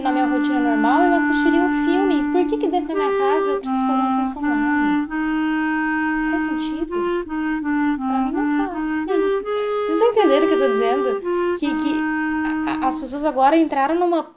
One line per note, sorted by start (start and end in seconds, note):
0.00 2.89 D4
2.91 3.61 G4
3.61 4.33 C4
4.40 5.07 D4
5.07 6.87 D#4
6.88 7.24 F4
7.25 7.61 D#4
7.61 7.96 D4
7.96 8.31 C4
8.31 8.67 D4
8.70 9.06 D#4
9.06 9.42 G4
9.42 10.14 G#4
10.15 11.21 G4
11.21 11.58 F4
11.61 13.05 D#4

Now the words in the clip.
na minha rotina normal, eu assistiria um filme. Por que, que dentro da minha casa eu preciso fazer um curso online? Faz sentido? Para mim não faz. Vocês estão entendendo o que eu tô dizendo? Que, que as pessoas agora entraram numa